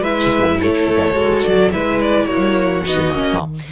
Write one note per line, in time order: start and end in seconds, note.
0.00 0.57 G#3
0.00 1.12 E4
0.00 0.57 B4
0.00 0.60 E5
0.60 1.15 A3
0.60 1.73 A4
0.60 1.43 C#5
1.12 1.43 G#3
1.12 1.69 F#4
1.43 1.74 F#3
1.43 1.71 D5
1.71 2.25 G#3
1.71 2.84 E4
1.71 2.27 B4
1.71 2.00 E5
2.00 2.25 D5
2.25 2.82 A#3
2.25 3.40 F#4
2.25 2.82 C#5
2.86 3.12 B3
2.86 3.14 D#4
2.86 3.40 D#5
3.12 3.40 A#3
3.12 3.40 C#4